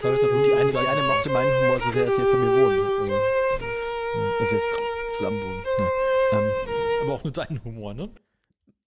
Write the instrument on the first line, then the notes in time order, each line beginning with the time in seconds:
violin
0.00 G#4
0.74 C#5
1.27 C5
1.79 A#4
1.93 G#4
2.06 G4
3.08 C5
3.59 A#4
5.64 C5
6.65 A#4